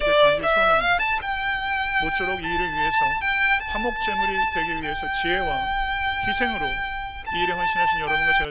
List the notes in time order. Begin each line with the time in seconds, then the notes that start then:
0.00 D5
0.42 E5
0.81 F5
0.98 A5
1.21 G5
2.42 A5
3.21 G5
3.60 A5
4.82 G5
7.26 A5
8.06 G5